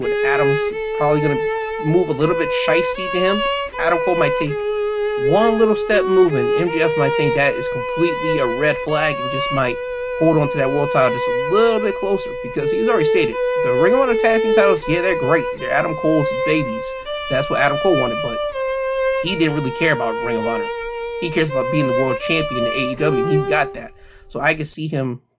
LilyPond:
\new Staff \with { instrumentName = "violin" } { \time 4/4 \tempo 4 = 81 gis'4 a'2 b'4 | cis''4 b'4 gis'2 | fis'8 gis'8 ais'4 b'2 | cis''4 b'2.~ |
b'4 a'4 b'4 a'4 | b'4 c''2 d''4~ | d''4 c''4 ais'2~ | ais'4 c''4 d''4 g'4 | }